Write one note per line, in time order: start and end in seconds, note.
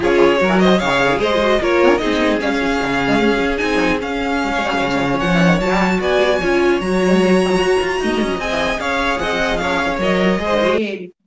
0.00 0.41 C#4
0.00 0.37 F4
0.00 0.40 G#4
0.00 0.59 C#5
0.37 0.81 F#3
0.37 0.77 F#4
0.37 0.62 A#4
0.59 0.78 C5
0.59 0.79 D#5
0.78 1.19 C#3
0.78 1.39 G#4
0.78 1.18 C#5
0.78 1.19 F5
1.19 1.59 G#3
1.19 1.59 C5
1.19 1.62 D#5
1.40 1.60 F#4
1.60 2.01 A#3
1.60 1.99 F4
1.60 2.01 A#4
1.60 1.97 C#5
1.97 2.41 C4
1.97 2.39 D#4
1.97 4.51 G#4
1.97 2.37 D#5
2.41 3.57 C#4
2.41 2.81 C#4
2.41 3.57 F5
2.81 3.20 C#3
3.20 3.60 C#4
3.57 4.01 C4
3.57 3.97 D#4
3.57 3.97 G#5
3.99 5.59 C#4
3.99 4.80 C#4
3.99 5.19 F5
4.53 4.72 C#5
4.72 4.77 G#4
4.72 5.97 C#5
4.80 5.20 C#3
5.19 5.59 F3
5.19 5.59 F#5
5.59 5.99 F#3
5.59 6.41 F#4
5.59 6.00 A5
6.00 6.40 B3
6.00 6.39 D5
6.00 6.80 G#5
6.39 6.80 C#4
6.39 6.81 F4
6.39 7.99 C#5
6.80 7.58 F#3
6.80 8.39 F#4
6.80 8.40 A#5
7.58 7.78 F#4
7.81 8.00 F4
8.00 8.20 D#4
8.00 8.80 D#5
8.21 8.38 C#4
8.38 8.78 C4
8.38 9.99 G#4
8.38 8.80 G#5
8.79 9.19 C#4
8.79 9.20 C#5
8.79 9.18 F5
9.18 9.60 C4
9.18 9.61 D#5
9.18 9.57 F#5
9.57 9.98 C#4
9.57 10.41 C#5
9.57 9.96 F5
9.98 10.38 F#3
9.98 10.39 A#4
9.98 10.78 D#5
10.38 10.78 G#3
10.38 10.59 G#4
10.38 10.78 C5
10.62 10.78 F#4